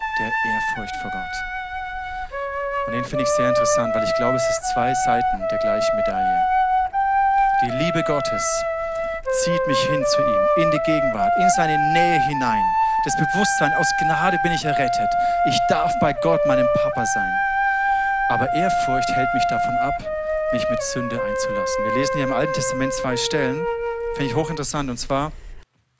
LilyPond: \new Staff \with { instrumentName = "flute" } { \time 4/4 \tempo 4 = 78 a''4 fis''2 cis''4 | d''4 e''4 fis''4 e''4 | fis''4 g''4 e''2 | c''4 d''4 e''8 f''8 g''4 |
a''4 g''2 f''4~ | f''4 d''4 g''2 | f''2 dis''4 cis''8 c''8~ | c''2 ais'2 | }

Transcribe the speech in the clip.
der Ehrfurcht vor Gott. Und den finde ich sehr interessant, weil ich glaube, es ist zwei Seiten der gleichen Medaille. Die Liebe Gottes zieht mich hin zu ihm, in die Gegenwart, in seine Nähe hinein. Das Bewusstsein, aus Gnade bin ich errettet. Ich darf bei Gott meinem Papa sein. Aber Ehrfurcht hält mich davon ab, mich mit Sünde einzulassen. Wir lesen hier im Alten Testament zwei Stellen, finde ich hochinteressant, und zwar